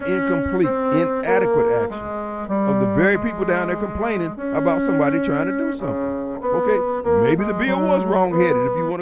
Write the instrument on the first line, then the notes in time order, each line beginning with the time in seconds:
bassoon
0.00 C#4
0.62 C4
1.26 A#3
1.89 G#3
2.48 G3
3.12 G#3
4.36 C#4
5.78 C#3
6.41 B3
7.03 A#3
7.37 G#3
7.66 F#3
8.30 B3